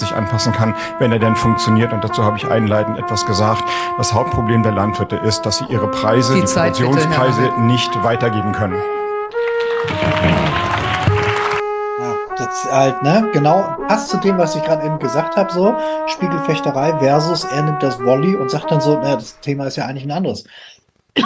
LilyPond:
\new Staff \with { instrumentName = "trombone" } { \time 4/4 \tempo 4 = 100 e'2 f'4 e'8 f'8 | g'8 e'8 f'2.~ | f'8 e'4 c'2 f'8~ | f'4. fis'4 gis'4 ais'8~ |
ais'8 dis'4 f'8 fis'8 gis'4.~ | gis'8 fis'4. gis'8 e'8 cis'8 fis'16 e'16 | dis'4 e'4 dis'4 cis'4 | dis'8 e'8 fis'4 g'4 dis'4 | }